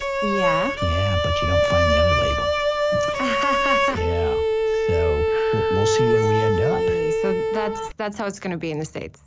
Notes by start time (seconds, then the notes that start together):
0.00 C#5
0.77 D5
3.14 C#5
3.95 A4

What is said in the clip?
Yeah. Yeah, but you don't find the other label. yeah. So we'll, we'll see where we end up. So that's that's how it's going to be in the states.